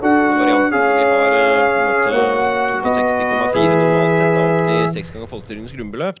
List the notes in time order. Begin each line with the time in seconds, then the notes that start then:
0.00 D4 F#4 A4 F#5
0.36 B4
0.71 C#4 G#4 C#5 F5
2.11 A#3 F#4 F#5
2.82 B3 B4 D#5
3.52 E3 G#4 E5